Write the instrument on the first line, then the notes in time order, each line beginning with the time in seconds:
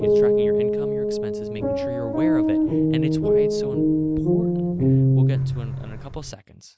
tuba
0.00 G#3
1.61 C#4
2.13 D#4
2.68 D#3
3.22 G#3
3.73 D#3
4.24 F3
4.79 C3